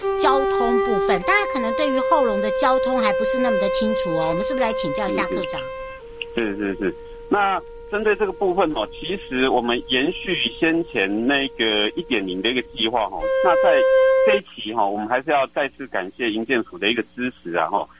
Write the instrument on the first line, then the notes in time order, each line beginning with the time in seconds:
violin
0.00 G4
1.21 C5
5.99 A#4
13.20 C5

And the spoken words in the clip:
交通部分，大家可能对于后龙的交通还不是那么的清楚哦。我们是不是来请教一下课长？是是是。那针对这个部分哦，其实我们延续先前那个一点零的一个计划哈。那在这一期哈，我们还是要再次感谢营建署的一个支持啊哈。